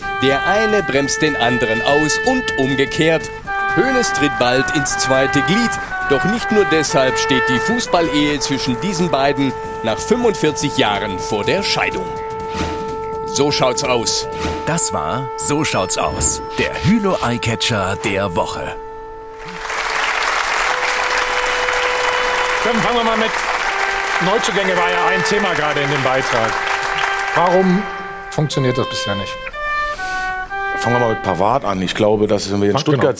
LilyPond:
\new Staff \with { instrumentName = "oboe" } { \time 4/4 \tempo 4 = 61 g'4 a'2~ a'8 g'8~ | g'8 fis'8 g'4 fis'8 g'8 a'4 | b'8 a'2.~ a'8~ | a'1~ |
a'1~ | a'4 b'2. | g'4 a'4 g'2~ | g'4 c''4 d''8 fis'8 g'4 | }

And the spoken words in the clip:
Der eine bremst den anderen aus und umgekehrt. Hoeneß tritt bald ins zweite Glied. Doch nicht nur deshalb steht die Fußballehe zwischen diesen beiden nach 45 Jahren vor der Scheidung. So schaut's aus. Das war So schaut's aus. Der Hülo Eyecatcher der Woche. Dann fangen wir mal mit Neuzugänge war ja ein Thema gerade in dem Beitrag. Warum funktioniert das bisher nicht? Fangen wir mal mit Pavard an. Ich glaube, dass wir in Fang- Stuttgart genau.